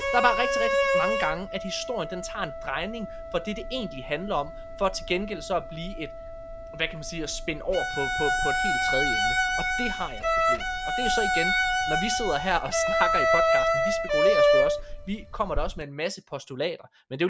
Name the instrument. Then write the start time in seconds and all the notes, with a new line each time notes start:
violin
0.00 C#5
1.37 E5
7.73 F#5
10.22 E5
10.59 F#5
12.71 E5
14.09 D5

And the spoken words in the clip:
Der er bare rigtig, rigtig mange gange, at historien den tager en drejning for det, det egentlig handler om, for til gengæld så at blive et, hvad kan man sige, at spænde over på, på, på et helt tredje emne. Og det har jeg problem med. Og det er så igen, når vi sidder her og snakker i podcasten, vi spekulerer sgu da også, vi kommer der også med en masse postulater, men det er jo